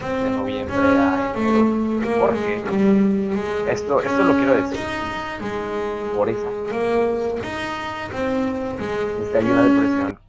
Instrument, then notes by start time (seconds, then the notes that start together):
double bass
0.01 C4
0.69 C#4
1.35 A3
2.03 A#3
2.33 G#3
2.69 G3
3.35 G#3
4.04 C#4
4.74 D#4
5.40 G#3
6.71 A#3
7.43 D#4
8.11 C4
8.79 G#3
9.42 C#4